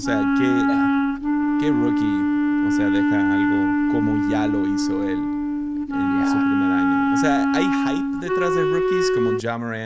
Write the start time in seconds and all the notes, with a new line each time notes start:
0.00 C#4
1.20 D4
5.87 C#4
8.25 F#4